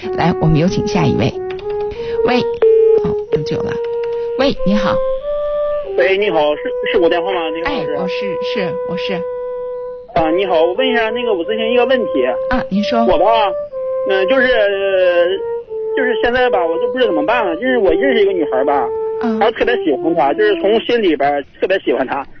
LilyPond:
\new Staff \with { instrumentName = "horn" } { \time 4/4 \tempo 4 = 92 fis'4 gis'4 fis'8 gis'8 ais'4 | gis'4 ais'2 c''4 | d''4 g'8 a'8 b'2~ | b'2.~ b'8 c''8 |
b'8 a'8 b'8 c''2 d''8~ | d''4 c''4. d''8 c''8 ais'8 | a'4 b'4 c''8 d''8 g'4 | a'2 g'8 f'8 e'4 | }